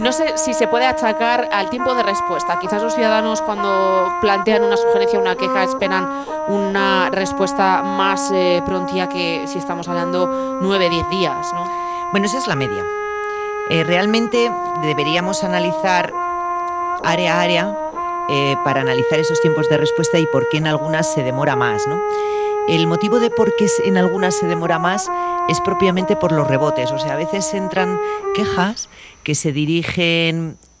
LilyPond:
\new Staff \with { instrumentName = "trombone" } { \time 4/4 \tempo 4 = 67 dis'2 f'4 dis'4 | f'4 ais4 c'8 cis'8 dis'8 c'8 | cis'2. c'4 | f'2 gis'2 |
f'4 dis'4 f'4 dis'4 | f'4 ais'2 dis'4 | gis'2 ais'4 gis'8 fis'8 | f'4 dis'2 gis'8 g'8 | }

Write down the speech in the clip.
no sé si se puede achacar al tiempo de respuesta. Quizás los ciudadanos cuando plantean una sugerencia, una queja, esperan una respuesta más eh, prontía que si estamos hablando nueve, diez días, ¿no? Bueno, esa es la media. Eh, realmente deberíamos analizar área a área eh, para analizar esos tiempos de respuesta y por qué en algunas se demora más, ¿no? El motivo de por qué en algunas se demora más es propiamente por los rebotes. O sea, a veces entran quejas que se dirigen